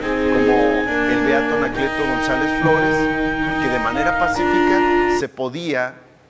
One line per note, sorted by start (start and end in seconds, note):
0.00 0.86 C4
0.00 0.87 D#4
0.00 0.88 G#4
0.00 1.74 G#5
0.86 1.73 A#3
0.86 1.72 D4
0.86 5.21 A#4
1.73 4.34 D#4
1.73 2.62 D#4
1.73 3.92 G5
2.62 3.47 D#3
3.47 4.34 D#4
3.92 4.34 F5
4.34 5.21 D4
4.34 5.21 F4
4.34 5.21 A#5